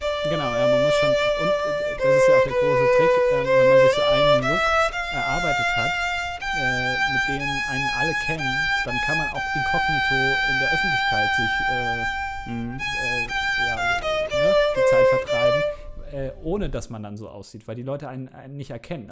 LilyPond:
\new Staff \with { instrumentName = "violin" } { \time 4/4 \tempo 4 = 122 d''1 | c''4 b'2 c''4 | d''4 e''4 f''2~ | f''4 g''2 gis''4~ |
gis''4 g''4 gis''4 g''4~ | g''1~ | g''2 gis''4 g''4 | f''8 dis''8 d''4 c''4 d''4 | }